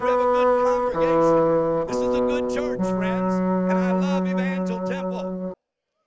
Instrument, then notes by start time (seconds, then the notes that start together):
bassoon
0.00 B3
0.93 E3
1.86 B2
2.77 F#3